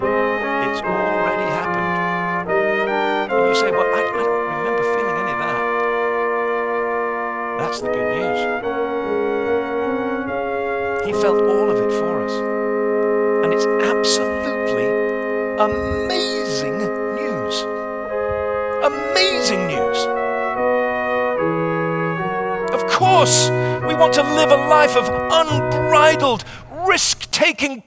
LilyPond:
<<
  \new Staff \with { instrumentName = "trumpet" } { \time 4/4 \tempo 4 = 73 dis''4 c''4 d''4 dis''8 g''8 | f''8 dis''8 d''2.~ | d''4. dis''8 f''8 fis''4.~ | fis''8 f''4 dis''2~ dis''8~ |
dis''1~ | dis''2. e''4 | fis''8 e''8 dis''4 cis''2 | b'4 dis''2 b'4 | }
  \new Staff \with { instrumentName = "horn" } { \time 4/4 gis'2. ais'4 | c''4 ais'2.~ | ais'4. gis'4 ais'4.~ | ais'8 gis'2.~ gis'8~ |
gis'1~ | gis'2 c''4 cis''4~ | cis''4 b'2 ais'4 | fis'4 b'2 fis'4 | }
  \new Staff \with { instrumentName = "trombone" } { \time 4/4 c'8 cis'8 dis'4 f'4 dis'8 d'8 | c'8 f'2.~ f'8~ | f'4. dis'4 cis'4.~ | cis'4. c'2~ c'8~ |
c'1~ | c'2 gis'2 | fis'2 gis'4 fis'8 e'8 | dis'4 fis'2 dis'4 | }
  \new Staff \with { instrumentName = "tuba" } { \time 4/4 gis4 fis4 f4 g4 | a4 ais2.~ | ais4. b4 ais8 gis8 ais8 | c'8 cis'4 gis2~ gis8~ |
gis1~ | gis2. cis'8 b8 | ais4 b4 e4 fis4 | b,4 b2 b,4 | }
>>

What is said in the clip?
it's already happened. And you say, Well, I, I don't remember feeling any of that. That's the good news. He felt all of it for us. And it's absolutely amazing news. Amazing news. Of course, we want to live a life of unbridled, risk taking,